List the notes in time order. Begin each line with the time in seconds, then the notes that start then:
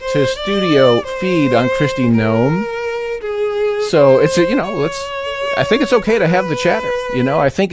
0.00 C5
0.35 D5
1.03 C5
2.13 A#4
3.20 G#4
3.93 C5
4.63 C#5
6.04 B4